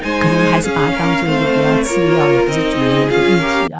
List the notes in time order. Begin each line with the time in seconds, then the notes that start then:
0.00 G#3 D#4 C5 G#5
0.62 C#4 G#4 F5
0.94 A#4
1.26 A3 C4 C5
1.82 A#3 A#4 C#5
1.90 F4
2.47 C4 D#4 D#5
2.79 G#4
3.09 C#4 F4 F5
3.39 G4 A#4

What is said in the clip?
可能还是把它当做一个比较次要的，不是主流的议题啦。